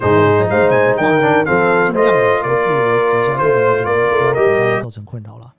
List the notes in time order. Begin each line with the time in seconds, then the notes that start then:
0.00 G#2 D#4 G#4 C5
0.50 G#3 C5 F5
0.70 G#5
0.96 D#3 A#4 G5
1.21 D4
1.45 F3 C4 A4 F5
1.91 A3 F4 C5 D#5
2.40 A#3 A#4 D5
3.37 A3 C5
3.85 A#3 A#4 D5
4.10 A3
4.33 G3 G4 D#5